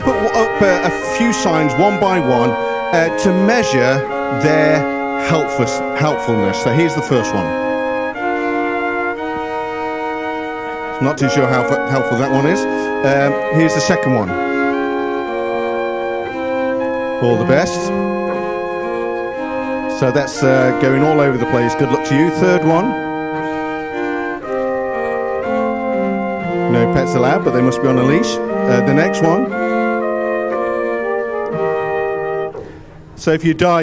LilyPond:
<<
  \new Staff \with { instrumentName = "trumpet" } { \time 4/4 \tempo 4 = 59 dis''4. f''8 g''4 gis''4 | f''2 fis''4 gis''4 | f''4 fis''2 f''8 fis''8 | gis''4 dis''4 f''8 g''4.~ |
g''8 gis''2.~ gis''8 | f''4 g''2. | dis''4 f''2 d''4 | dis''4 f''8 dis''8 d''4 dis''4 | }
  \new Staff \with { instrumentName = "horn" } { \time 4/4 ais'4 c''4 cis''4 c''4 | cis''2. c''4 | ais'2. cis''4 | gis'4 c''4 gis'4 cis''4 |
c''1 | ais'1 | c''2 ais'8 a'8 ais'4~ | ais'4 c''4. ais'4. | }
  \new Staff \with { instrumentName = "saxophone" } { \time 4/4 g'4 gis'4 ais'4 dis'8 gis'8~ | gis'2 ais'4 dis'4 | f'4 dis'2 cis'4 | dis'4 gis'4 f'2 |
e'4 f'2 dis'4 | f'4 dis'2~ dis'8 f'8 | g'4 c'4 f'2 | g'4 f'4. g'16 gis'16 g'4 | }
  \new Staff \with { instrumentName = "double bass" } { \time 4/4 dis'8 d'8 c'4 ais4 gis4 | cis'4. c'8 ais4 c'4 | d'4 dis'2 ais4 | c'4 gis4 cis'4 ais4 |
c'4 f8 g8 gis8 ais8 c'4 | d'4 dis'4 dis4 dis'8 d'8 | c'8 ais8 a8 g8 f4 ais8 a8 | g4 a4 ais4 dis4 | }
>>